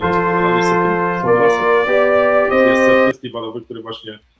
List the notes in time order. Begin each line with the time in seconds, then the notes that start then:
0.00 F3 F4 A4 C5
1.24 A#3 A#4 D5
1.86 B3 G4 D5
2.50 C4 C5 D#5